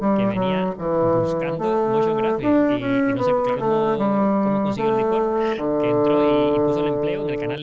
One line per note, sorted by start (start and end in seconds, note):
0.00 0.34 G3
0.34 0.74 F#3
0.78 1.58 E3
1.58 2.38 A3
2.42 2.80 D4
2.80 3.17 C#4
3.17 3.57 B3
3.59 3.97 A3
3.97 4.76 G3
4.76 5.56 A3
5.56 7.56 D3